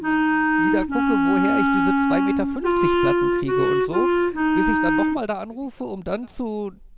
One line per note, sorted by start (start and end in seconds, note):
0.00 0.86 D#4
0.86 2.58 C#4
2.62 3.44 F4
3.44 3.87 F#4
3.90 4.32 F4
4.32 5.17 D#4